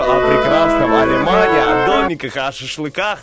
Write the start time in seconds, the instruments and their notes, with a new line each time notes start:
0.00 bassoon B3, clarinet F#4, oboe B4, flute D#5
0.21 bassoon A3
0.42 bassoon G#3, clarinet E4, flute E5
0.83 bassoon A3, oboe A4, flute C#5
1.03 bassoon G#3, oboe B4
1.25 bassoon F#3, clarinet A4, oboe C#5, flute F#5
1.46 bassoon E4
1.66 bassoon D#4, oboe C5
1.88 bassoon C#4, oboe C#5